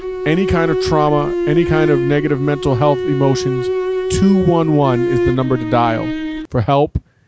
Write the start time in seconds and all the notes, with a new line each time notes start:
0.00 F#4
1.08 F4
2.14 F#4
4.83 F4
5.38 D#4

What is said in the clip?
any kind of trauma, any kind of negative mental health emotions, 211 is the number to dial for help